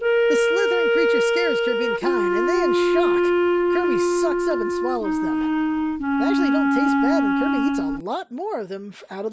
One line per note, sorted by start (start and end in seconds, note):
0.00 2.00 A#4
2.01 5.00 F4
5.00 5.99 D#4
5.99 7.99 C#4